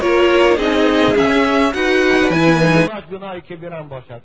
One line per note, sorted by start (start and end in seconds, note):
0.00 0.57 A#3
0.00 0.58 F4
0.00 0.56 A#4
0.00 0.58 C#5
0.56 1.15 C4
0.56 1.15 D#4
0.56 1.71 G#4
0.56 1.16 D#5
1.15 1.72 C#4
1.15 1.73 C#4
1.15 1.73 E5
1.73 2.30 D#4
1.73 2.31 F#4
1.73 2.88 B4
1.73 2.30 F#5
2.30 2.87 E3
2.30 2.60 E4
2.30 2.88 G#5
2.60 2.88 D#4